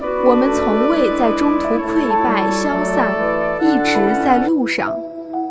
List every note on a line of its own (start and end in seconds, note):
0.00 0.44 B3
0.00 0.90 F#4
0.00 1.79 B4
0.00 1.77 D5
0.44 0.89 A3
0.90 1.81 G#3
0.90 2.67 E4
1.77 2.26 A3
1.77 4.48 A4
1.77 2.67 C#5
2.26 2.70 G3
2.67 3.16 F#3
2.67 3.56 A3
2.67 3.59 D5
3.16 3.61 E3
3.59 4.49 D3
3.59 4.01 D4
3.59 4.48 F#5
4.01 4.46 C#4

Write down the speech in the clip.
我们从未在中途溃败消散，一直在路上。